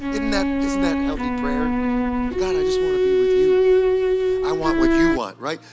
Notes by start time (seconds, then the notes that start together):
0.00 C#4
1.17 B3
2.31 F#4
4.63 E4